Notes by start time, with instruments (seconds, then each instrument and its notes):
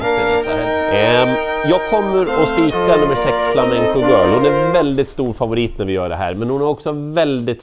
0.00 bassoon A#3, trombone D4, viola A#4, violin F5
0.42 trombone D#4, bassoon D#4, violin G5
2.24 bassoon A3, trombone C4, viola C5, violin F5
2.68 bassoon F3, trombone F4, viola A4, violin D#5
3.10 bassoon A#3, viola A#4, violin D5
3.55 bassoon C4, trombone D#4, violin D#5
3.74 viola A4
3.97 bassoon D4, trombone F4, viola A#4, violin D5
4.21 bassoon D#4
4.39 bassoon F4, violin C5